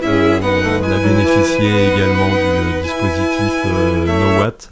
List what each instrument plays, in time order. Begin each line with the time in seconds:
0.00 bassoon C#4, viola E4, violin G#4 E5
0.41 bassoon B3, viola D#4, violin B4 F#5
0.63 bassoon A3
0.80 bassoon G#3, viola E4, violin G#5
1.02 bassoon F#3
1.22 bassoon E3
1.62 bassoon B3, viola D#4, violin F#5
2.82 viola E4, bassoon E4, violin G#5
3.67 bassoon E3
4.06 bassoon A3, violin C#5 E5